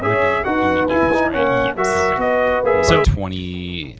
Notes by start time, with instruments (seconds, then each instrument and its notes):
0.00 tuba C#4, trombone G#4, horn C#5, trumpet E5
0.44 tuba D#4, trombone F#4, horn B4, trumpet F#5
0.88 trombone E4, tuba E4, trumpet G#5
1.13 trombone D#4
1.30 tuba A#3, trombone C#4, horn C#5, trumpet F#5
1.76 tuba F#3, trombone F#4, horn A#4, trumpet E5
2.17 tuba B3, horn B4, trumpet D#5
2.62 tuba A#3, trombone G#4, trumpet E5
2.86 tuba G#3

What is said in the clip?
We're doing human years, right? Yes. Okay. I'm about twenty,